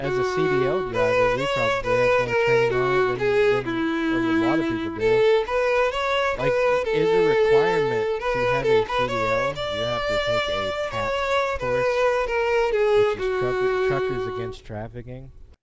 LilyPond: \new Staff \with { instrumentName = "violin" } { \time 4/4 \tempo 4 = 132 fis'2 b'4 cis''4 | b'4 ais'4 fis'4 gis'4 | e'2. a'4 | b'4 cis''4 b'4 a'4~ |
a'2 b'4 a'8 b'8 | cis''4 d''2. | cis''4. b'4. ais'4 | gis'4 fis'2. | }